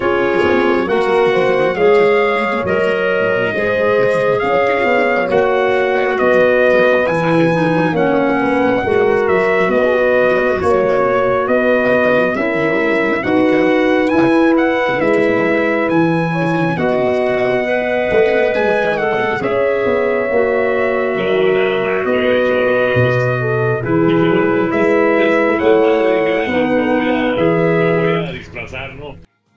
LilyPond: <<
  \new Staff \with { instrumentName = "trumpet" } { \time 4/4 \tempo 4 = 68 cis''4 fis''4 f''4 dis''4~ | dis''4 f''4 fis''4 dis''4 | gis''4 fis''4. e''8 dis''4 | cis''4 dis''4 e''4 fis''4 |
gis''8 fis''8 e''4 gis''4 fis''4~ | fis''4 gis''8 fis''8 e''2~ | e''4 dis''2 b'4 | e''4 fis''2 e''4 | }
  \new Staff \with { instrumentName = "horn" } { \time 4/4 gis'4 ais'8 c''8 cis''2 | c''4 cis''2 b'4~ | b'4 cis''8 b'8 ais'4 b'4 | cis''4 b'4 ais'4 b'4~ |
b'2~ b'8 cis''8 dis''4~ | dis''2 cis''2 | ais'4 b'4. a'8 gis'4 | b'4 cis''4 b'2 | }
  \new Staff \with { instrumentName = "clarinet" } { \time 4/4 f'4 fis'4 gis'4 ais'4 | gis'2 fis'2 | e'8 dis'8 cis'4 fis'2~ | fis'2 e'4 fis'4 |
e'2. fis'4 | b'4. a'8 gis'4 fis'4~ | fis'2. e'4~ | e'2 dis'4 gis'4 | }
  \new Staff \with { instrumentName = "tuba" } { \time 4/4 cis'8 c'8 ais4 gis4 fis4 | gis4 cis'8 b8 ais4 b4 | e4 ais4 gis8 fis8 b4 | ais4 b4 cis'4 dis'4 |
e'4 gis4 e4 b4~ | b8 a8 gis4 cis'8 b8 ais4 | fis4 b4 b,4 e8 fis8 | gis4 a4 b4 e4 | }
>>